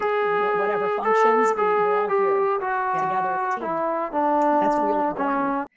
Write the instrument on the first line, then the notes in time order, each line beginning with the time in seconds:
trombone
0.00 G#4
1.04 A4
1.56 G#4
2.08 G4
2.60 F#4
3.60 E4
4.12 D4
5.17 C#4